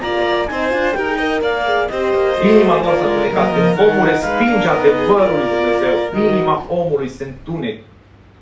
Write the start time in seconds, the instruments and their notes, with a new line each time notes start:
0.00 cello A#3, horn F4, violin D5, clarinet A#5
0.46 cello C4, horn D#4, violin C5, clarinet G#5
0.70 cello D4, horn F4
0.92 cello D#4, horn G4, violin A#4, clarinet G5
1.06 horn G#4
1.17 horn A#4, violin D#5
1.41 cello A#3, violin D5, clarinet F5
1.65 horn G#4
1.87 cello C4, horn G4, violin C5, clarinet D#5
2.14 cello A#3
2.36 cello A3, horn F#4
2.82 cello A#3, horn F4, violin A#4, clarinet D5
3.03 cello G#3
3.30 cello F#3, horn A#3, clarinet D#5
3.52 cello F3
3.75 cello D#3, horn D#4, clarinet F#5
4.21 cello G#3, violin B4, clarinet F5
4.47 cello A#3, horn D4, violin A#4
4.69 cello B3, horn D#4, clarinet D#5
4.97 violin G#4
5.17 cello A#3, horn F4, violin A#4, clarinet D5
6.12 cello D#3, horn F#4, clarinet D#5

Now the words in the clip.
întunecat. Inima lor s-a întunecat. Când omul respinge adevărul lui Dumnezeu, inima omului se întunecă.